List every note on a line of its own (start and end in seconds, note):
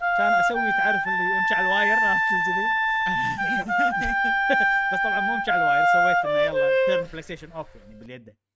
0.00 0.52 F5
0.53 1.04 G5
1.04 3.37 A5
3.37 3.63 G5
3.67 3.91 F5
3.91 5.46 G5
5.46 6.23 F5
6.23 6.49 D5
6.52 7.04 C5